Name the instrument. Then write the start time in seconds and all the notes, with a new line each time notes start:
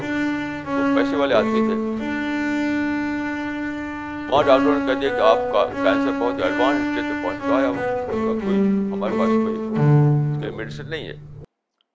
double bass
0.00 D4
0.65 C#4
1.35 A3
1.99 D4
4.38 C#4
5.04 B3
5.72 C#4
6.40 D4
7.40 C#4
7.75 B3
8.12 A3
8.41 G3
9.10 A3
9.76 D3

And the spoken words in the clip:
وہ پیسے والے آدمی تھے۔ وہاں ڈاکٹروں نے کہہ دیا کہ آپ کا کینسر بہت ہی ایڈوانس اسٹیج تک پہنچ چکا ہے، اب اس کا کوئی ہمارے پاس کوئی اس کے میڈیسن نہیں ہے۔